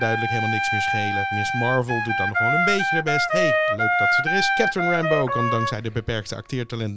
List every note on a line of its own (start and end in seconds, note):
0.00 1.83 G5
1.87 2.08 G#5
2.08 2.32 G5
2.34 2.78 F5
2.78 3.03 G5
3.06 3.29 F5
3.29 3.78 D#5
3.78 4.25 F5
4.25 4.74 G5
4.77 5.01 F5
5.01 5.26 D#5
5.27 5.76 C#5